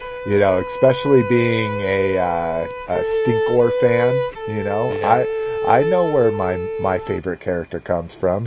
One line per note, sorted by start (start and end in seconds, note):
0.00 2.88 B4
2.91 3.59 A4
3.59 4.31 B4
4.34 7.19 A4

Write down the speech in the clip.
You know, especially being a uh, a Stinkor fan. You know, Yeah. I I know where my my favorite character comes from.